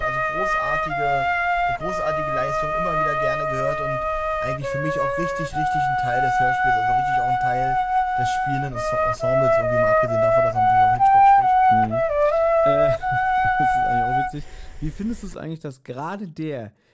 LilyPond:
\new Staff \with { instrumentName = "flute" } { \time 4/4 \tempo 4 = 134 dis''2 f''2 | dis''1~ | dis''2~ dis''16 cis''4.~ cis''16~ | cis''16 fis''2.~ fis''8.~ |
fis''2.~ fis''8 dis''8~ | dis''8 e''4 dis''4 e''4 fis''8~ | fis''8 g''4 fis''4 e''8 d''8 e''8~ | e''4 fis''2. | }